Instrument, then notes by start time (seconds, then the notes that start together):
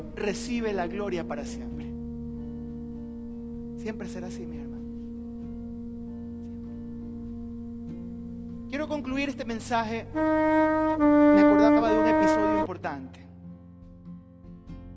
bassoon
0.00 A#3
10.13 D#4
10.98 D4
11.85 D#4